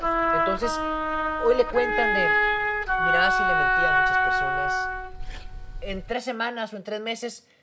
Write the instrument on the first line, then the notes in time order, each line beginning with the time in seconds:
oboe
0.00 E4
0.61 D#4
1.73 G#4
2.86 F#4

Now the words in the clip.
Entonces, hoy le cuentan de, mira, si le mentía a muchas personas. En tres semanas o en tres meses,